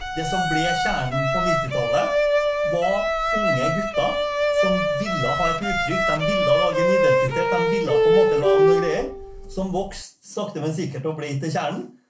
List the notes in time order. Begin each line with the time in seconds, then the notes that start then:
0.00 F#5
1.11 E5
1.70 D5
2.81 E5
3.93 D5
5.05 E5
5.62 F5
5.90 E5
6.19 D5
6.72 C5
7.29 A#4
7.88 A4
8.42 G4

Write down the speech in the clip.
Det som ble kjernen på 90-tallet, var unge gutter som ville ha et uttrykk, de ville lage en identitet, de ville på en måte lage noe greier, som vokste sakte, men sikkert og ble til kjernen,